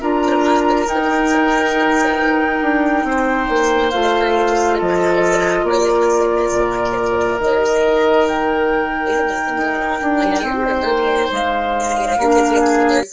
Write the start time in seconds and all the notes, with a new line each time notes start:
0.00 D4 F4 A#4 A#5
0.86 D#4 G5
2.61 D4
3.04 C4 C5
3.49 A#3
3.90 A3 F4 F5
4.77 F3 A4 D#5
5.63 A#3 A#4 D5
6.53 A#2
7.37 D#3 D#4 D#5
8.27 G5
9.56 D#4
10.01 D4
10.42 C4 C5
10.84 A#3
11.31 G#3 F5
12.17 A#3 D4 A#4
12.59 G#4